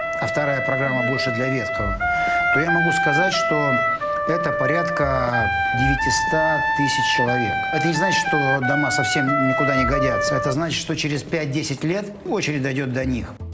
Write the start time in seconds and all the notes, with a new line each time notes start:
0.00 E5
1.99 F5
2.66 G5
3.32 E5
4.00 D5
5.31 G5
5.98 A5
7.27 G5
7.93 A5
8.24 G5
8.61 F#5
9.26 E5
9.91 D5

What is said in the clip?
а вторая программа больше для ветхого, то я могу сказать, что это порядка 900 тысяч человек. Это не значит, что дома совсем никуда не годятся. Это значит, что через 5-10 лет очередь дойдет до них.